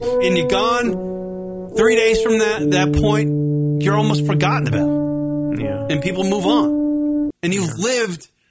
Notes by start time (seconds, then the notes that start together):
0.00 B3
0.84 F#3
1.73 A3
2.56 D3
4.71 D4
5.59 C#4
6.43 D4